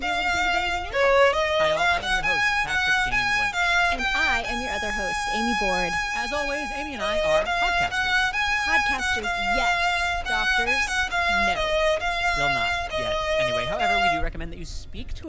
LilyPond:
\new Staff \with { instrumentName = "violin" } { \time 4/4 \tempo 4 = 135 f''2 cis''4 dis''4 | f''8 fis''8 gis''4 fis''4 gis''4 | f''4 g''4 gis''2~ | gis''2.~ gis''8. dis''16~ |
dis''8. f''4 fis''4 gis''4~ gis''16~ | gis''16 fis''8 f''2~ f''16 fis''4 | gis''8 fis''8 f''4 dis''4 f''4~ | f''4 dis''2 f''4 | }